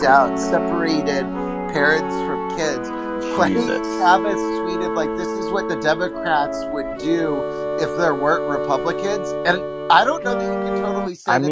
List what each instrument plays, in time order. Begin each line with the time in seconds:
0.00 bassoon F#3, saxophone A3, violin C#4, flute F#4
1.32 saxophone B3, flute G#4
1.74 saxophone C#4, violin F#4, flute A4
2.58 bassoon G#3, saxophone B3, violin E4, flute B4
3.48 saxophone A3, bassoon A3, flute C#5
6.08 bassoon C#3, flute E5
6.95 bassoon D3, violin F#4, flute D5
10.22 bassoon G3, saxophone A#3, violin G4